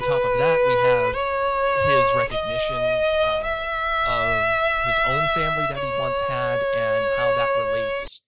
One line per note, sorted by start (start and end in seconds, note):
0.00 1.13 B4
1.13 2.29 C#5
2.31 3.44 D#5
3.44 5.74 E5
5.74 8.05 C#5